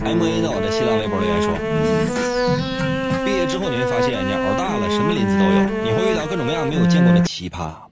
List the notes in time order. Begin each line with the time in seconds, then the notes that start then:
0.00 A2
0.54 A3
1.04 G#3
1.57 A3
2.07 B3
2.59 C4
3.62 B3
4.13 C4
4.66 G#3
5.17 G3
5.68 A3
6.21 A#3
6.74 F3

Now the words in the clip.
M A 到我的新浪微博留言说。毕业之后你会发现，你熬大了，什么林子都有，你会遇到各种各样没有见过的奇葩。